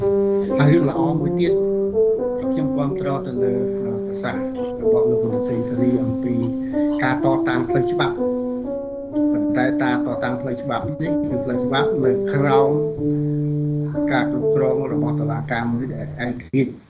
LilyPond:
\new Staff \with { instrumentName = "tuba" } { \time 4/4 \tempo 4 = 125 g4 c'4 e8 f8 g4 | a8 b8 c'4 fis4 g4~ | g4 c'8 b8 a4 b4 | c'2 d'4 e'4 |
f'4 b4 cis'4 d'4~ | d'4 cis'2 d'8 cis'8 | b8 a8 g4 a4 d4~ | d4 d'4 a4 d4 | }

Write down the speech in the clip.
ហើយរឿងល្អមួយទៀតក៏ខ្ញុំគ្រប់គ្រងទៅលើប្រសាសន៍របស់លោកលោកសេងសេរីអំពីការតតាំងផ្លូវច្បាប់ប៉ុន្តែតាតតាំងផ្លូវច្បាប់នេះគឺផ្លូវច្បាប់នៅក្រោមការគ្រប់គ្រងរបស់តុលាការមួយដែលឯករាជ្យ